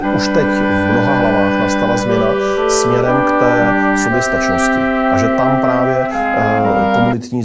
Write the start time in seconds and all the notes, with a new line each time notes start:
0.00 G3 D4 B4 G5
2.06 G4 D5
2.55 A3
3.03 B3 D4 G4
3.58 G3
4.08 C4 E5
6.10 G#3 G#4 F5
6.62 G3 A#4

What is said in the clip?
už teď v mnoha hlavách nastala změna směrem k té soběstačnosti. A že tam právě uh, komunitní